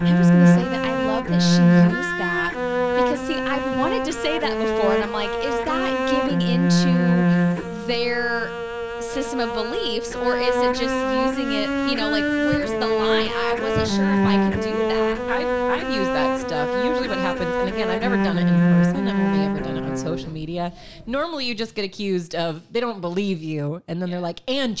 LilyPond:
\new Staff \with { instrumentName = "cello" } { \time 4/4 \tempo 4 = 95 f4 c'4 f4 f'4 | b4 c'4. ais8 a4 | ais4 c'4 f2 | ais1 |
b4 c'4 cis'4 d'4 | a4 ais8 a8 g4 a4 | b4 c'4 b4 c'8 b8 | a8 g8 f4 g4 c4 | }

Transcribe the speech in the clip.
I was going to say that I love that she used that because see, I've wanted to say that before, and I'm like, is that giving into their system of beliefs, or is it just using it? You know, like where's the line? I I wasn't sure if I could do that. I've I've used that stuff. Usually, what happens, and again, I've never done it in person. I've only ever done it on social media. Normally, you just get accused of they don't believe you, and then they're like, "And